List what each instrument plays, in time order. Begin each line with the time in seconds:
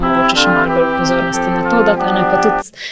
0.00 bassoon C3, clarinet C4, oboe E4, flute G4
0.33 bassoon D3, oboe F4
0.66 bassoon E3, oboe G4
0.98 bassoon C3
1.32 bassoon F3, flute A4
1.63 oboe F4
1.95 clarinet B3, oboe D4, flute G4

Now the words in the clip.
mogoče še malo bolj pozornosti na to, da, ne, tudi,